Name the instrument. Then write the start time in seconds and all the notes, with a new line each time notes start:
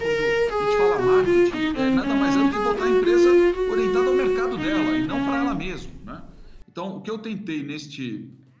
viola
0.00 A#4
0.49 G#4
0.99 F#4
1.25 F4
1.53 D#4
1.75 C4
2.03 C#4
2.52 G#4
2.78 F#4
3.03 F4
3.53 F#4
4.57 D#4
5.09 C#4